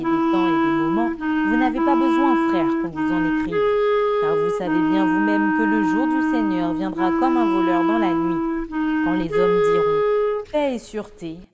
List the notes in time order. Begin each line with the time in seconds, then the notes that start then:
0.00 E4
1.16 D#4
1.73 E4
2.92 D#4
3.48 G#4
4.63 D#4
6.94 E4
8.67 D#4
9.29 G#4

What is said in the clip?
est des temps et des moments, vous n'avez pas besoin, frères, qu'on vous en écrive, car vous savez bien vous-même que le jour du Seigneur viendra comme un voleur dans la nuit. Quand les hommes diront paix et sûreté,